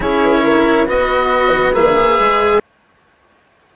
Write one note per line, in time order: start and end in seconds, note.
0.00 0.88 C#4
0.00 0.86 E4
0.00 0.42 G#4
0.00 0.88 C#5
0.43 0.85 A#4
0.85 1.73 B3
0.85 1.73 F#4
0.85 2.59 B4
0.85 1.74 D#5
1.73 2.17 A#3
1.73 2.60 G#4
1.73 2.60 E5
2.19 2.60 G#3